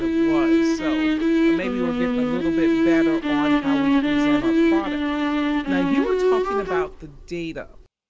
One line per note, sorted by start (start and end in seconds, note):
0.00 0.78 E4
0.78 1.18 D#4
1.20 1.61 E4
1.61 2.40 B3
2.40 3.21 E4
3.23 3.62 D4
3.62 4.02 C#4
4.02 4.42 D4
4.42 4.82 E4
4.84 5.64 D4
5.64 6.04 C#4
6.04 6.44 F#4
6.44 6.64 G4
6.66 6.86 F#4